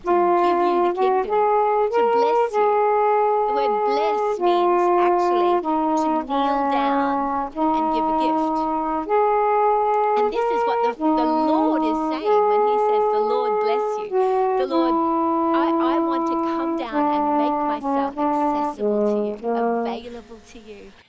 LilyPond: \new Staff \with { instrumentName = "saxophone" } { \time 4/4 \tempo 4 = 96 f'4. fis'8 gis'4 ais'4 | gis'2. f'4~ | f'4 dis'4 cis'2 | dis'2~ dis'8 gis'4.~ |
gis'8 ais'4 dis'2 gis'8~ | gis'2~ gis'8 fis'4 e'8~ | e'2. d'4~ | d'8 cis'8 d'4 gis4 ais4 | }